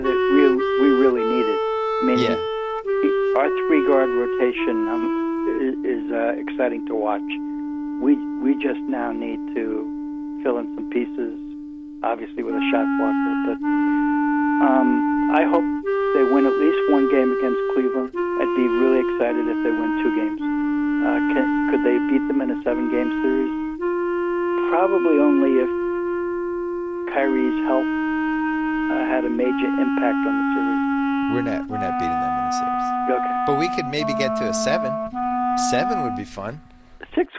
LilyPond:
\new Staff \with { instrumentName = "clarinet" } { \time 4/4 \tempo 4 = 53 fis'8 g'8 a'4. g'8 fis'4 | e'4 d'2.~ | d'2. cis'4 | d'2 g'2 |
f'4 dis'4 d'2 | dis'4 f'2. | dis'2 cis'2 | b2 a4 b4 | }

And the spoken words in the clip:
that we we really needed. I mean, Yeah, he- our three guard rotation um, is, is uh, exciting to watch. We we just now need to fill in some pieces, obviously with a shot blocker. But um, I hope they win at least one game against Cleveland. I'd be really excited if they win two games. Uh, can, could they beat them in a seven-game series? Probably only if Kyrie's health uh, had a major impact on the series. we're not we're not beating them in a series, Okay. but we could maybe get to a seven. Seven would be fun. Six